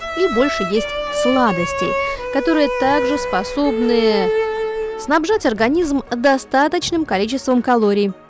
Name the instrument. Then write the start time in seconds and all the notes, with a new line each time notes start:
violin
0.00 E5
0.75 D5
1.46 C#5
2.16 B4
3.63 A4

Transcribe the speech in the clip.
и больше есть сладостей, которые также способны снабжать организм достаточным количеством калорий.